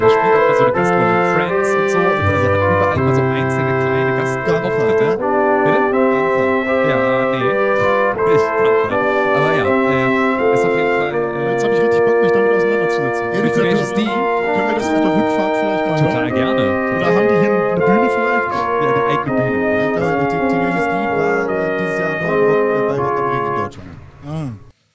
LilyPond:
<<
  \new Staff \with { instrumentName = "trumpet" } { \time 4/4 \tempo 4 = 81 c''4 f''4 d''2 | c''2. d''4 | e''2 d''4 c''4 | d''4 e''4 f''4 d''4~ |
d''2. f''4 | g''2 dis''2 | f''4 cis''4 dis''4 f''4~ | f''4 dis''2 cis''4 | }
  \new Staff \with { instrumentName = "horn" } { \time 4/4 a'8 b'8 c''2 b'4 | g'2 a'4 g'4~ | g'4 c''4 b'4 a'4 | g'2 f'2~ |
f'2. ais'4~ | ais'2 c''2~ | c''4 ais'4 gis'2 | ais'2 gis'2 | }
  \new Staff \with { instrumentName = "trombone" } { \time 4/4 e'4 a'4 g'4. f'8 | e'2. d'4 | c'4 g'4. f'8 e'4 | d'4 c'2 ais4~ |
ais2. f'8 d'8 | dis'2 g'4 gis'4 | f'2 dis'4 cis'4~ | cis'2 c'4 f'4 | }
  \new Staff \with { instrumentName = "tuba" } { \time 4/4 a4 f4 g4 g,4 | c2 a4 b4 | c'2 g4 a4 | b4 c'4 a4 ais4~ |
ais1 | dis'2 c'4 gis4 | a4 ais4 c'4 cis'8 c'8 | ais8 gis8 fis4 gis4 cis4 | }
>>